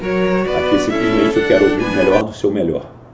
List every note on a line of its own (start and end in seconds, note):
0.00 0.45 F#3
0.00 0.90 F#4
0.00 0.44 A#4
0.00 0.46 C#5
0.45 0.90 B3
0.45 0.90 B4
0.45 0.89 D5
0.89 1.33 C#4
0.89 1.34 E4
0.89 1.80 A4
0.89 1.33 E5
1.33 1.78 D4
1.33 2.21 D4
1.33 1.77 F#5
1.79 2.21 B3
1.79 2.21 B4
1.79 2.11 G#5
2.11 2.21 G5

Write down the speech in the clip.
Aqui simplesmente eu quero o melhor do seu melhor